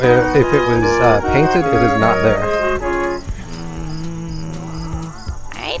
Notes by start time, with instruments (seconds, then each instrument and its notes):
0.00 bassoon B3, clarinet D#4, oboe D#5, flute F#5
0.19 oboe F#4
0.37 clarinet F4, oboe D#5, flute G#5
0.71 clarinet D#4
0.81 bassoon A#3, clarinet F4, oboe D5
1.18 bassoon D#4, clarinet F#4, oboe A#4, flute F#5
1.42 oboe C5
1.57 bassoon C#4, clarinet G#4, oboe C#5, flute F5
1.98 bassoon F#3, clarinet A#4, flute D#5
2.39 bassoon G#3, clarinet G#4, oboe C5
2.59 clarinet F#4
2.79 bassoon C#3, clarinet F4, oboe G#4, flute C#5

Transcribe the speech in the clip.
if, if it was uh, painted, it is not there. I